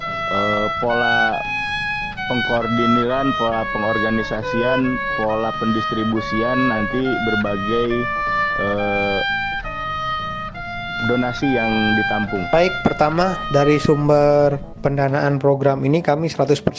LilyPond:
\new Staff \with { instrumentName = "oboe" } { \time 4/4 \tempo 4 = 137 e''2 fis''4 gis''4~ | gis''4 fis''4 e''4 dis''4 | cis''2 b'4 cis''4 | dis''2 cis''2 |
f''4 dis''4 d''2 | g''2 dis''2 | f''2 g''2 | f''2 dis''2 | }